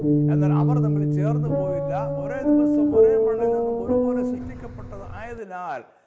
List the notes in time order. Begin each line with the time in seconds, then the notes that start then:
0.00 D3
1.48 C#4
2.43 D4
2.92 A3
3.38 A#3
3.87 B3